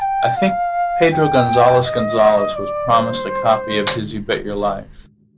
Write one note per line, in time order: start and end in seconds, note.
0.00 0.36 G5
0.36 1.09 F5
1.10 1.83 G5
1.83 2.55 D#5
2.55 2.91 D5
2.92 4.01 C5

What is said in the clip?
I think Pedro Gonzalez Gonzalez was promised a copy of his You Bet Your Life.